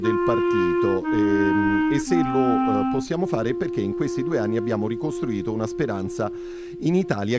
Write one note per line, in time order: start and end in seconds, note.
0.00 1.00 F4
1.00 2.02 D#4
2.05 3.05 C4
3.05 7.11 F4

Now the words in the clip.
del partito. Ehm, e se lo eh, possiamo fare è perché in questi due anni abbiamo ricostruito una speranza in Italia